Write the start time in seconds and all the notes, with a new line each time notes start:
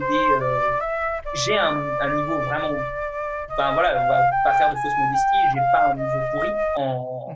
0.00 C5
0.39 D5
0.80 E5
1.25 D5
3.48 D#5
3.92 F5
4.31 G5
4.74 G#5
5.13 G5
5.54 F5
5.96 D#5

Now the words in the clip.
des, euh, j'ai un, un, niveau vraiment, ben voilà, on va pas faire de fausse modestie, j'ai pas un niveau pourri en,